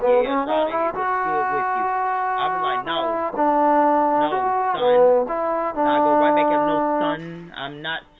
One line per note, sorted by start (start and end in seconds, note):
0.00 0.24 B3
0.24 0.47 C#4
0.47 0.70 D#4
0.70 0.94 E4
0.94 2.85 F#4
2.85 3.33 E4
3.36 4.30 D4
4.30 4.77 F#4
4.77 5.25 B3
5.28 5.75 E4
5.75 7.19 D4